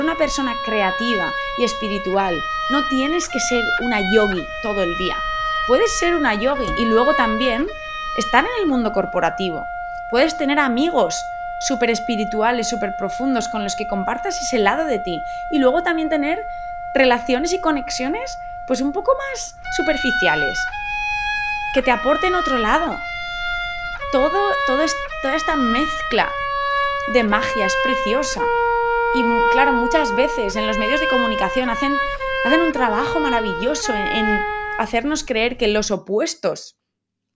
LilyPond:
\new Staff \with { instrumentName = "oboe" } { \time 4/4 \tempo 4 = 55 cis''2 dis''4 f''8 fis''8 | dis''2 cis''4 dis''4 | f''1~ | f''1~ |
f''2 fis''4 gis''4 | dis''4 f''4 cis''4 dis''4 | cis''4 c''4 ais'2 | c''4 cis''8 c''8 ais'4 gis'4 | }